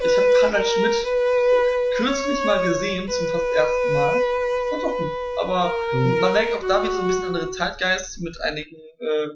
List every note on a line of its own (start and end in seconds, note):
0.00 0.51 B4
0.53 1.04 A#4
1.04 2.05 B4
2.05 3.07 C#5
3.07 5.61 B4
5.61 6.60 A#4
6.60 7.62 F#4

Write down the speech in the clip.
Ich habe Harald Schmidt kürzlich mal gesehen, zum fast ersten Mal. Fand's auch gut. Aber Also, man merkt auch da wieder so ein bisschen andere Zeitgeist mit einigen äh,